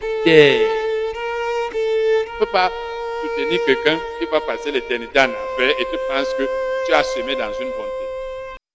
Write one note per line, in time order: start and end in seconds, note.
0.01 1.13 A4
1.13 1.70 A#4
1.72 2.26 A4
2.26 5.12 A#4
5.14 8.57 C5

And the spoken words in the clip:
tu ne peux pas soutenir quelqu'un qui va passer l'éternité en enfer et tu penses que tu as semé dans une bonne terre.